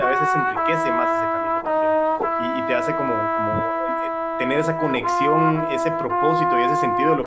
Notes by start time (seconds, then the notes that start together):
0.01 F#4
0.56 E4
1.65 D#4
2.22 E4
5.03 F4
5.55 E4
6.09 F4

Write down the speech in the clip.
a veces enriquece más ese camino también y, te hace como, como eh, tener esa conexión, ese propósito y ese sentido de lo